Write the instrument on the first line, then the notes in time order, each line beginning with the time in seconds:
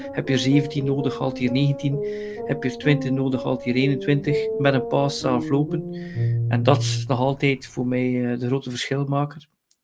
tuba
0.00 C#4
0.26 C4
0.51 A#3
0.76 G#3
0.97 A#3
1.20 C4
1.45 C#4
1.90 G#3
2.36 A#3
2.82 C4
3.31 C#4
3.77 G3
4.26 A3
4.72 A#3
5.20 D#3
5.67 F3
6.14 A#2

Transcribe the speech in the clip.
Heb je 17 nodig, haalt hij er 19 heb je er 20 nodig, haalt hier 21 met een paas zelf lopen. En dat is nog altijd voor mij uh, de grote verschilmaker.